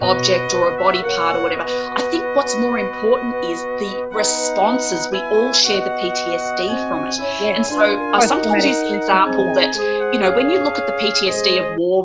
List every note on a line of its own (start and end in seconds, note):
0.00 0.50 B2
0.00 4.10 F#4
0.00 1.02 B4
0.00 0.77 D#5
0.50 1.01 B3
0.77 1.03 E5
1.01 1.52 A#3
1.01 1.54 C#5
1.01 1.53 F#5
1.53 6.66 B3
1.53 5.35 B4
1.53 4.09 D#5
4.10 5.11 D#4
4.10 5.11 F#5
5.11 5.62 E4
5.11 5.63 G#5
5.35 5.60 C#5
5.63 7.17 F#4
5.63 7.19 D#5
5.63 6.66 F#5
6.67 7.18 C4
6.67 8.21 G#5
7.17 7.68 C#4
7.17 7.69 E4
7.17 7.71 C#5
7.68 8.19 D4
7.68 8.21 F4
7.68 7.96 B4
7.96 9.21 A#4
8.21 9.23 D#4
8.21 9.75 D#4
8.21 9.24 F#5
9.21 9.72 C4
9.21 9.72 G#4
9.21 9.99 G#5
9.72 10.23 G#3
9.72 11.78 G#4
9.72 10.26 C5
9.99 10.23 F#5
10.23 11.29 C#4
10.23 11.25 C#5
10.23 11.26 F5
11.25 11.78 G#3
11.25 11.76 C5
11.25 11.77 D#5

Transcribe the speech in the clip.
object or a body part or whatever. I think what's more important is the responses. We all share the PTSD from it, yes. and so I sometimes use the example that you know when when you look at the PTSD of war